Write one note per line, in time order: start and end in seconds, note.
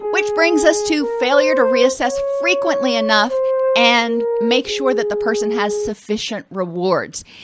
0.00 0.99 G#4
1.00 1.29 A#4
1.29 1.95 C5
2.01 3.28 C#5
3.28 3.94 C5
3.97 4.63 A#4
4.65 5.93 G#4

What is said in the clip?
Which brings us to failure to reassess frequently enough and make sure that the person has sufficient rewards.